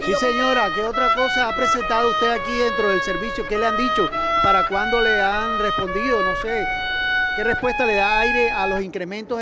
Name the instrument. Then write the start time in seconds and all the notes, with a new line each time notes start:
oboe
0.01 D#5
0.93 E5
1.16 F#5
1.48 E5
1.79 D#5
2.33 C#5
3.53 D#5
4.11 E5
4.71 F#5
5.31 D#5
5.85 C#5
6.46 F#5
7.62 G#5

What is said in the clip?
sí, señora, ¿qué otra cosa ha presentado usted aquí dentro del servicio? ¿Qué le han dicho? ¿Para cuándo le han respondido? No sé, ¿Qué respuesta le da aire a los incrementos